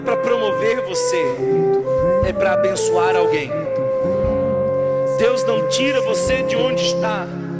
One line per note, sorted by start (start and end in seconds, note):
0.04 0.91 C5
0.91 1.36 B4
1.38 1.83 G4
1.83 2.29 C5
2.33 2.75 D5
2.75 3.44 A4
3.48 3.64 D5
3.64 7.31 C5